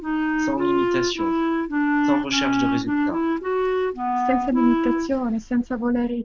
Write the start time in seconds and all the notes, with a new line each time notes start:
0.00 D#4
0.56 F4
1.14 E4
1.68 D4
2.28 C#4
2.84 D4
3.10 E4
3.40 F#4
3.93 B3
4.52 E4